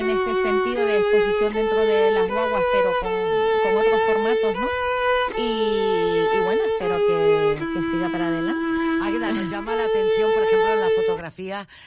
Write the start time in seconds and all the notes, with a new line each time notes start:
0.00 F#4
0.75 G#4
1.53 A4
2.28 B4
3.03 A4
4.54 B4
5.33 A4
6.80 G#4
7.59 E4
9.66 A4